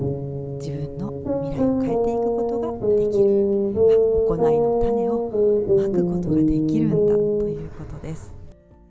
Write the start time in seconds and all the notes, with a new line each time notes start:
0.00 C#3
1.25 C#4
1.57 C4
1.87 A#3
2.81 G#3
3.11 G3
3.74 A3
4.38 A#3
5.31 G#3
5.67 G3
5.92 F3
6.26 D#3
6.89 G#3